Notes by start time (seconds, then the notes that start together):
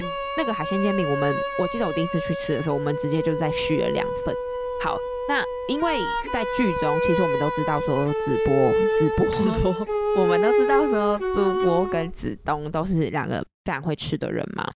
0.00 C#5
2.69 B4
5.79 A#4
6.26 B4
8.06 A4
9.85 G#4
11.19 F#4